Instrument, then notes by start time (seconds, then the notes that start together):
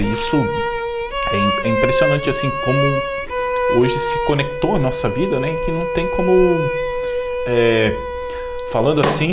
violin
0.02 A#4
1.10 C#5
1.63 C5
2.17 C#5
3.29 B4
3.81 A#4
4.37 B4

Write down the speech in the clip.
isso é, é impressionante assim como hoje se conectou à nossa vida, né? Que não tem como. É, falando assim,